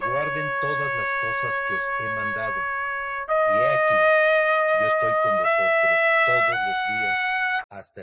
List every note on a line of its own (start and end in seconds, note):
0.00 3.27 C#5
3.27 5.43 D#5
5.43 6.52 E5
6.52 7.61 F#5